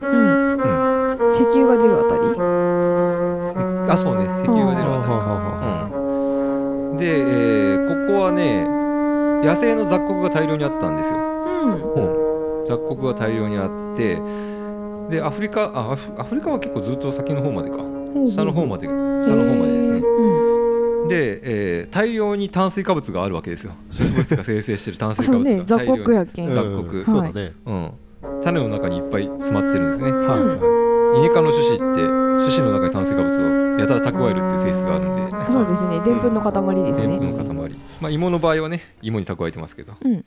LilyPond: \new Staff \with { instrumentName = "bassoon" } { \time 4/4 \tempo 4 = 51 cis'8 c'8 ais4 f4 fis4 | gis4 cis4 cis'4 d'4~ | d'4 dis'4 dis4 gis4~ | gis2 cis2 |
cis'4 ais4 gis2~ | gis1 | cis4 cis'8 c'8 ais4 c'4 | cis'4 fis4 gis4 cis4 | }